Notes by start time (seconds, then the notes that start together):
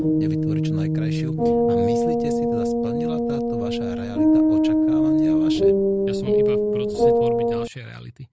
0.00 D#3
1.38 A#3
4.15 D#4
5.58 G3
6.24 G#3
6.98 A#3